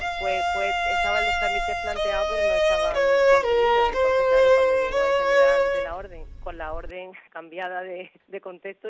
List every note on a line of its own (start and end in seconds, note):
0.00 1.95 F5
1.95 2.93 D#5
2.94 3.43 C#5
3.43 3.92 A#4
3.93 4.91 C5
4.91 5.90 C#5